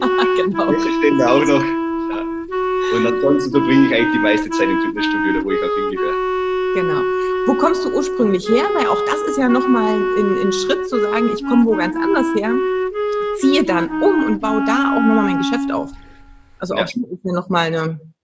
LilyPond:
\new Staff \with { instrumentName = "clarinet" } { \time 4/4 \tempo 4 = 121 fis'4 e'2.~ | e'4 fis'2 e'4 | dis'4 e'4 dis'4 gis'4 | fis'1~ |
fis'4 gis'2 fis'4~ | fis'2 gis'4 cis'8 dis'8 | e'4 fis'4 gis'4 fis'8 e'8 | dis'4 cis'2. | }